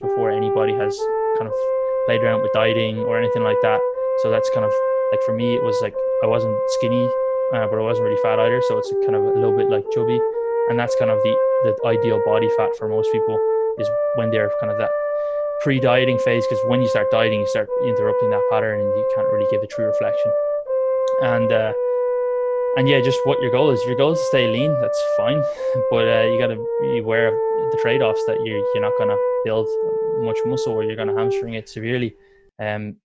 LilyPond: \new Staff \with { instrumentName = "horn" } { \time 4/4 \tempo 4 = 61 g'4 a'8 c''4. b'4 | c''4. b'8 c''2 | b'4 g'4 a'8 ais'8 c''4 | ais'4 a'4 d''2 |
c''2 b'4 c''4 | d''4 c''4 b'2~ | b'8 c''8 d''4 c''4 ais'8 a'8~ | a'4 b'4 a'4. g'8 | }